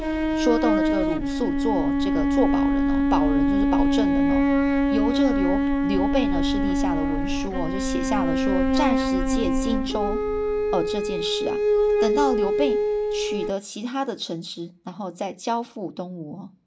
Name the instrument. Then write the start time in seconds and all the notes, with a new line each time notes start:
viola
0.00 D#4
1.19 C#4
7.52 C4
9.90 G#4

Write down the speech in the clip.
说动了这个鲁肃做这个做保人哦，保人就是保证人哦。由这个刘刘备呢是立下的文书哦，就写下了说暂时借荆州呃这件事啊，等到刘备取得其他的城池，然后再交付东吴哦。